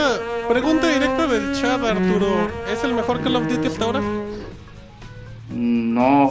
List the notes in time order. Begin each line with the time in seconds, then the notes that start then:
0.00 A#3
0.63 C4
1.24 C#4
1.90 F#3
2.20 G#3
2.49 A#3
3.12 D#3
3.77 G#3